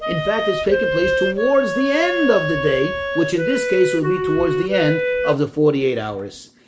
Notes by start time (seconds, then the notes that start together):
0.00 D#5
0.68 C5
1.36 C#5
3.35 B4
4.01 F#4
4.68 B4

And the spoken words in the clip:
In fact, it's taking place towards the end of the day, which in this case will be towards the end of the 48 hours.